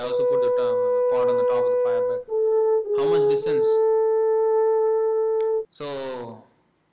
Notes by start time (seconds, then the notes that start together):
0.00 B4
2.28 A4
2.85 G#4
3.41 A4